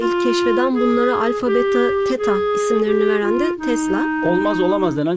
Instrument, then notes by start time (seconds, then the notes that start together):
clarinet
0.00 F4
0.71 G#4
1.44 G4
2.16 G#4
2.85 G4
3.21 F4
3.56 D#4